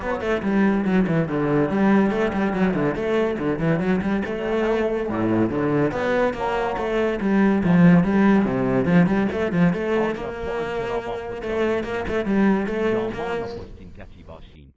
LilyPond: \new Staff \with { instrumentName = "cello" } { \time 4/4 \tempo 4 = 142 b8 a8 g4 fis8 e8 d4 | g4 a8 g8 fis8 d8 a4 | d8 e8 fis8 g8 a2 | a,4 d4 b4 ais4 |
a4 g4 f4 g4 | c4 f8 g8 a8 f8 a4 | ais2. a4 | ais8 a8 g4 a4 ais4 | }